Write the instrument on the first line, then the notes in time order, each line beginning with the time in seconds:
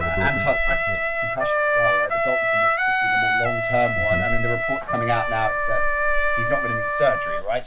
trumpet
0.00 E5
1.39 D5
2.09 E5
2.77 F#5
3.45 E5
4.87 D5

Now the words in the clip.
uh, anti yeah. concussion as well, right? But Dalton's the more the more long term one. Mm-hmm. I mean, the reports coming out now is that he's not going to need surgery, right?